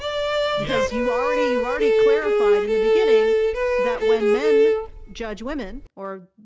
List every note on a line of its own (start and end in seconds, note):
0.00 0.66 D5
0.67 0.89 C5
0.90 1.78 B4
1.78 2.22 A4
2.23 2.67 G#4
2.67 3.54 A4
3.54 3.98 B4
4.00 4.20 A4
4.20 4.41 G#4
4.41 4.85 A4